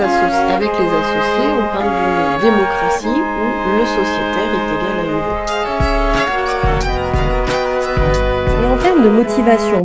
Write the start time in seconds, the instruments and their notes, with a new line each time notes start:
0.00 cello C#4, saxophone F4, oboe G#4, flute F5
0.31 saxophone F#4, oboe A#4
0.60 cello G#3, saxophone G#4, oboe C5, flute D#5
1.78 cello C#4, oboe C#5, flute F5
2.40 cello A#3, saxophone A#4, flute G5
2.98 cello G#3, saxophone D#4, oboe C5, flute G#5
5.06 saxophone G#4, flute D#5
5.64 cello C#4, oboe C#5, flute E5
6.25 cello A#3, saxophone F#4, flute F#5
6.84 cello B3, oboe B4, flute D#5
8.63 cello A#3
9.21 cello G#3, saxophone G#4, flute E5